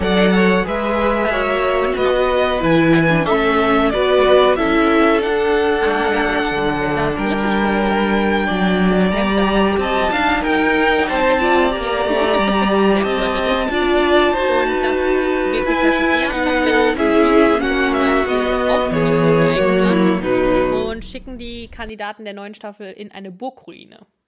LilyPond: <<
  \new Staff \with { instrumentName = "violin" } { \time 4/4 \tempo 4 = 92 fis''4 e''2 dis''4 | gis''4 e''4 d''4 e''4 | fis''2. g''4~ | g''2 ais''4 a''4 |
g''4 a''4 ais''2 | a''1 | gis''4 fis''4 e''4 fis''8 e''8 | dis''4 cis''2 b'4 | }
  \new Staff \with { instrumentName = "violin" } { \time 4/4 d''8 cis''8 b'4 cis''4 b'4~ | b'4 a'4 b'4 a'4~ | a'2. ais'4~ | ais'4 d''2 dis''8 f''8 |
ais'4 c''8 d''2~ d''8 | dis''4 d''4 c''8 b'4.~ | b'4. a'8 gis'4 fis'4~ | fis'4 gis'4 fis'8 e'8 dis'4 | }
  \new Staff \with { instrumentName = "viola" } { \time 4/4 a'4 gis'4 fis'2 | e'8. d'16 cis'4 fis'4 e'4 | d'1~ | d'2 g'4. dis'8~ |
dis'4. f'8 g'2~ | g'4 f'4 fis'2 | e'4 dis'4 e'4 cis'4 | b2 ais4 fis4 | }
  \new Staff \with { instrumentName = "cello" } { \time 4/4 fis4 gis4 ais4 b4 | e4 a4 b4 cis'4 | d'2 d4 g4~ | g4 fis4 g4 c'8 d'8 |
dis'4 c'4 ais8 a8 g4 | c'4 d'4 dis'2 | e'4 b4 cis'4 ais4 | b4 e4 fis4 b,4 | }
>>